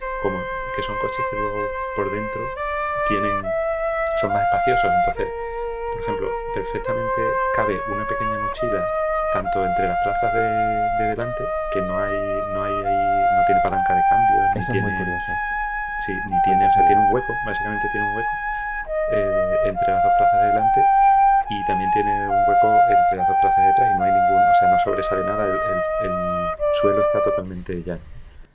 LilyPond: \new Staff \with { instrumentName = "flute" } { \time 4/4 \tempo 4 = 70 c''2. d''4 | e''4 f''4 ais'2 | c''4 cis''4 dis''4 f''4~ | f''4 dis''2 f''4 |
g''4 gis''2 g''4 | gis''2 dis''4 f''4 | g''4 gis''4 f''4 g''4 | f''4 dis''2 d''4 | }